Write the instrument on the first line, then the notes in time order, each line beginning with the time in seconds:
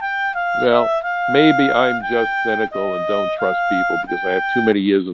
clarinet
0.00 G5
0.33 F5
0.69 E5
1.02 F5
2.01 G5
2.70 D#5
3.38 F5
4.06 G5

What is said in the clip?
Well, maybe I'm just cynical and don't trust people because I have too many years in